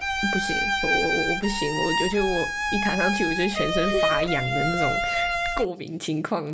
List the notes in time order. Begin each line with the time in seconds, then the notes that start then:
0.00 G5
1.42 A#5
2.14 G#5
3.54 D#5
4.27 F5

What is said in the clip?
不行，我我我我不行，我就就我一躺上去我就全身发痒的那种过敏情况。